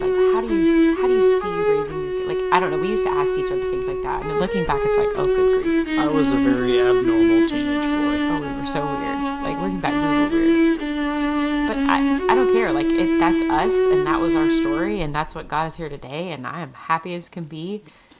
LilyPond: \new Staff \with { instrumentName = "viola" } { \time 4/4 \tempo 4 = 128 fis'4 e'4 fis'4 gis'4 | fis'1~ | fis'4 gis'8 ais'8 gis'4 fis'4 | e'8 dis'8 cis'4 fis'4 e'4 |
d'2 cis'2~ | cis'4 d'4 e'4 d'4~ | d'4 cis'4 fis'4 e'4~ | e'4 fis'4 e'2 | }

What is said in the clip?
Like how do you how do you see raising your kid? Like I don't know. We used to ask each other things like that, and then looking back, it's like, oh, good grief. I was a very abnormal teenage boy. Oh, we were so weird. Like looking back, we were weird. But I I don't care. Like it that's us, and that was our story, and that's what got us here today, and I am happy as can be.